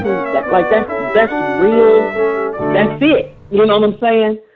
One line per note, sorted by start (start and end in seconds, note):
0.00 0.42 A#3
0.00 0.44 C#5
0.00 0.25 F#5
0.06 0.47 C#4
0.25 0.42 E5
0.42 0.87 B3
0.42 0.87 F#4
0.42 0.87 B4
0.42 0.84 D5
0.87 1.29 C#4
0.87 1.29 E4
0.87 1.05 A4
0.87 1.26 E5
1.05 1.26 G4
1.26 1.71 D4
1.26 2.14 D4
1.26 1.71 F#4
1.26 1.68 F#5
1.70 2.13 G3
1.70 2.12 B4
1.70 2.52 E5
2.12 2.57 A3
2.12 2.56 C#4
2.12 2.33 A4
2.33 2.54 G4
2.52 2.97 F#4
2.52 2.94 D5
2.58 3.00 D3
2.58 3.01 A3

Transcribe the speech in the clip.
Mhm. is that, like that's that's real. That's it. You know what I'm saying?